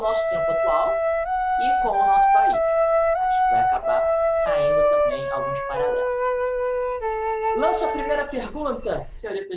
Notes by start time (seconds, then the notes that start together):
0.00 E5
1.24 F#5
1.92 G5
2.53 E5
3.14 F#5
3.82 E5
4.46 D5
5.10 C#5
5.74 B4
7.00 A4